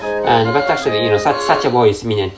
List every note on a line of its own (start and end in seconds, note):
0.00 0.41 G#3
0.00 0.42 D#4
0.00 0.43 C5
0.00 0.21 G#5
0.23 0.43 F#5
0.43 0.84 C#4
0.43 0.63 F4
0.43 0.84 C#5
0.43 0.85 F5
0.65 0.81 F#4
0.81 1.25 G#3
0.81 1.22 G#4
0.81 1.25 C5
0.81 1.26 D#5
1.26 1.65 C#4
1.26 1.65 F4
1.26 1.65 G#4
1.26 1.65 C#5